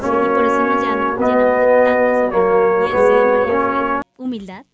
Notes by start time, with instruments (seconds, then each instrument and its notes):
0.00 tuba A#3, trombone C#4, horn F#4, trumpet C#5
1.18 tuba B3, trombone B3, trumpet D#5
2.30 tuba F#3, trombone A#3, trumpet C#5
2.90 tuba G#3, trombone B3
3.44 tuba A#3, trombone C#4